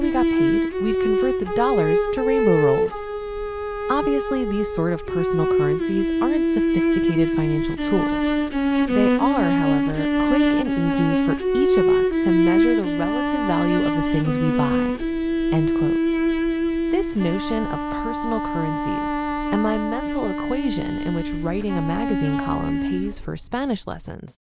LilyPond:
\new Staff \with { instrumentName = "viola" } { \time 4/4 \tempo 4 = 83 e'4 fis'4 gis'4 a'4 | gis'2. fis'4 | e'2~ e'8. d'4 cis'16~ | cis'16 b8 cis'4 d'4 cis'4 fis'16~ |
fis'8. e'4 d'2 b16~ | b8. e'2. d'16~ | d'1~ | d'2 cis'2 | }